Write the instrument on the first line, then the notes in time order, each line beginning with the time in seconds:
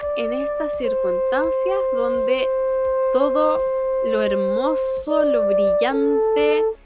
horn
0.00 D5
0.83 C5
5.07 D5
5.90 A4